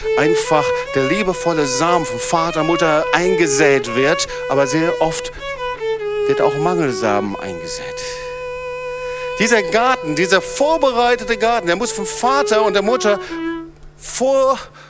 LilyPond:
\new Staff \with { instrumentName = "violin" } { \time 4/4 \tempo 4 = 140 a'4 b'4 cis''4 b'4~ | b'4. cis''16 dis''16 cis''4 b'8 a'8 | gis'4 cis''4 b'2~ | b'8 cis''8 b'8 a'8 gis'2 |
fis'4 b'2.~ | b'1~ | b'2.~ b'8 a'8~ | a'8 gis'4. fis'4 e'4 | }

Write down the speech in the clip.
einfach, der liebevolle Samen von Vater, Mutter eingesät wird, aber sehr oft wird auch Mangelsamen eingesät. Dieser Garten, dieser vorbereitete Garten, der muss vom Vater und der Mutter vor,